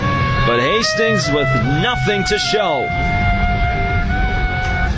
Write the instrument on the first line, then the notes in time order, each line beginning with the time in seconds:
trumpet
0.00 C#5
0.81 D#5
1.22 E5
1.63 F#5
2.44 F5
4.08 F#5